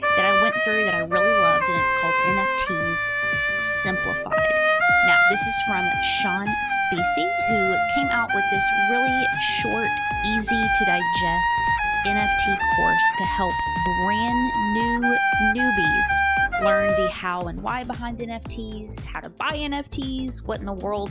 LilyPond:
\new Staff \with { instrumentName = "trumpet" } { \time 4/4 \tempo 4 = 112 d''4 dis''4 d''4 c''4~ | c''4 d''2. | dis''4 f''4 g''2 | gis''8 g''8 f''2~ f''8 g''8~ |
g''4. gis''2 g''8~ | g''8 ais''4. gis''8 g''4 a''8~ | a''8 ais''2.~ ais''8 | g''4 gis''4 g''8. f''16 dis''4 | }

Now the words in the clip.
that I went through that I really loved, and it's called NFTs Simplified. Now, this is from Sean Spacey, who came out with this really short, easy to digest NFT course to help brand new newbies learn the how and why behind NFTs, how to buy NFTs, what in the world